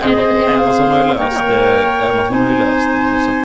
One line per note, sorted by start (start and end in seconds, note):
0.00 1.16 C4
0.00 1.16 G#4
0.00 1.16 C5
0.00 0.56 D#5
0.56 1.14 F5
1.16 2.29 A#3
1.16 2.30 A#4
1.16 2.32 C#5
1.16 2.31 G5
2.29 3.44 C4
2.29 3.44 D#4
2.29 3.44 C5
2.29 3.44 G#5